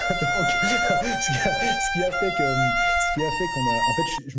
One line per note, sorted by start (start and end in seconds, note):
0.00 1.03 F5
1.03 2.09 G5
2.11 3.17 F5
3.18 4.18 A#5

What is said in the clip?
Donc, ce qui, a, fait que, ce qui a fait qu'on a, en fait, je,